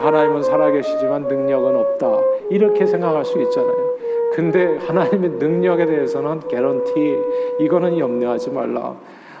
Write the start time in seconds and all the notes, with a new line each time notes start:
0.00 A#4
0.39 C5
0.80 D#5
1.20 C#5
2.00 C5
2.40 G#4
3.00 A#4
3.19 B4
4.00 A#4
4.40 G#4
4.58 A#4
4.80 B4
5.22 A#4
6.42 B4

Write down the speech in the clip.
하나님은 살아계시지만 능력은 없다. 이렇게 생각할 수 있잖아요. 근데 하나님의 능력에 대해서는 개런티, 이거는 염려하지 말라.